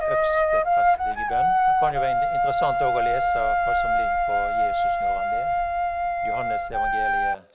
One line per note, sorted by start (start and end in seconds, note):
0.00 0.64 D#5
0.64 0.96 F5
0.97 1.13 F#5
1.15 1.29 G#5
1.29 1.92 F#5
1.93 6.71 F5
6.71 7.35 G5